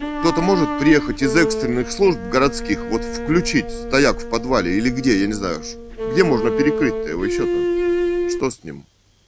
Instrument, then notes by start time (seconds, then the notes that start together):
viola
0.00 D4
1.19 A3
1.78 A#3
5.97 A3
7.21 F4